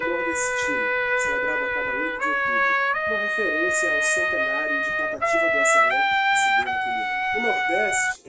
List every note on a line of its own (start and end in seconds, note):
0.00 2.20 B4
2.20 2.93 C#5
2.93 5.15 D#5
5.21 5.90 E5
5.90 6.64 G5
6.65 8.13 F#5